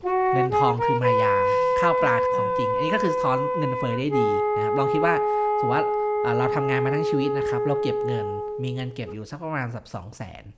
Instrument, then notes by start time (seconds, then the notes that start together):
saxophone
0.02 F#4
0.49 G#4
0.77 A#4
1.01 B4
4.05 G#4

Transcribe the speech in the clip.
เงินทองคือมายาข้าวปลาของจริง อันนี้ก็คือสะท้อนเงินเฟ้อได้ดีนะครับลองคิดว่าสมมติว่าเอ่อเราทำงานมาทั้งชีวิตนะครับ เราเก็บเงินมีเงินเก็บอยู่สักประมาณสักสองแสน